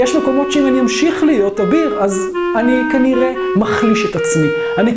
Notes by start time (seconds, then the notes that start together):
0.02 F#4
1.54 G#4
2.08 F#4
2.31 F4
2.57 D#4
3.09 F4
3.32 F#4
3.61 G#4
4.13 A#4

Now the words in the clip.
יש מקומות שאם אני אמשיך להיות אביר, אז אני כנראה מחליש את עצמי. אני